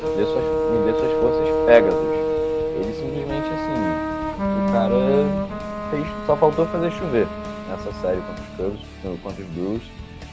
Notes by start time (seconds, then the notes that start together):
0.00 D#3
3.27 D#4
4.37 G3
5.48 G#3